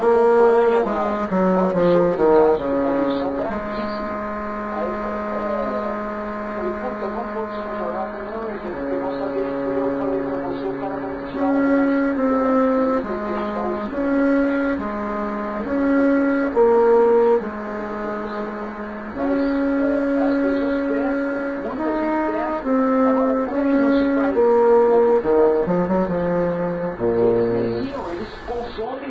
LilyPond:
\new Staff \with { instrumentName = "bassoon" } { \time 4/4 \tempo 4 = 69 ais4 gis8 fis8 f8 dis8 cis4 | gis1~ | gis2 cis2~ | cis4 cis'4 c'4 gis4 |
cis'4 gis4 cis'4 ais4 | gis2 cis'2~ | cis'4 dis'4 c'4 cis'4 | ais4 dis8 f16 fis16 f4 ais,4 | }